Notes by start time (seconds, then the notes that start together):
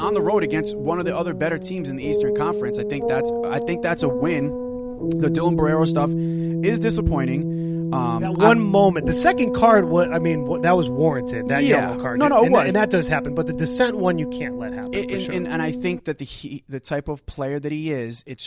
0.00 G#3
1.01 F#3
2.03 G#3
2.99 A#3
3.99 B3
5.00 E3
9.02 B3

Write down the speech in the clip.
on the road against one of the other better teams in the eastern conference i think that's i think that's a win the dylan borrero stuff is disappointing um, That I- one moment, the second card, what I mean, what, that was warranted. That Yeah. yellow card, No, no, it and, that- was. and that does happen. But the descent one, you can't let happen. and, for and, sure. and, and I think that the he, the type of player that he is, it's